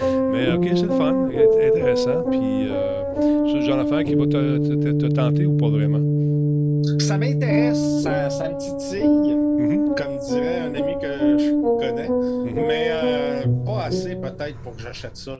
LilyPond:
\new Staff \with { instrumentName = "tuba" } { \time 4/4 \tempo 4 = 134 c'4 f4 c'4 a4 | b4 c'4 cis'4 d'4~ | d'4 d2.~ | d1~ |
d8. d'4~ d'16 cis'2 | d'2 cis'4 b4 | cis'4 d'4 ais4 b4 | ais4 b4 b,4 fis4 | }